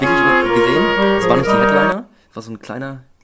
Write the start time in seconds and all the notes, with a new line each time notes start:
0.00 C#4 F4 G#4 C#5
0.25 C4
0.44 A#3 A#4
0.74 G#3
0.95 G3 G4
1.20 F3 G#4
1.42 G3 D#4 A#4 D#5
1.72 C#5